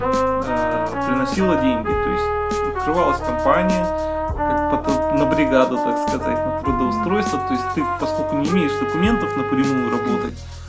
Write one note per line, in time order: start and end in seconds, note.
0.00 0.46 C4
0.46 0.91 D#4
0.92 1.38 C#4
1.39 1.84 D#4
1.84 2.74 G#4
2.74 2.96 F#4
2.96 3.19 F4
3.19 4.34 D#4
4.37 4.83 D4
4.83 5.73 D#4
5.73 6.18 D4
6.20 6.63 D#4
6.63 7.08 F4
7.08 7.77 F#4
7.78 8.00 F4
8.00 8.45 D#4
8.48 10.29 G#4